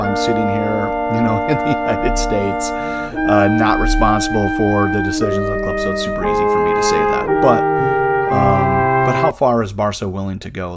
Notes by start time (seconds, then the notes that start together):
0.00 A#3 D4 A#4 F5
3.11 D#4 G5
5.18 G3 D#5
6.20 G#3 G#4 C5
7.25 D#3 G4 A#4
7.78 C#3
8.29 C3 E4 C5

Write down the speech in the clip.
I'm sitting here, you know, in the United States, uh, not responsible for the decisions of the club. So it's super easy for me to say that. But um, but how far is Barca willing to go?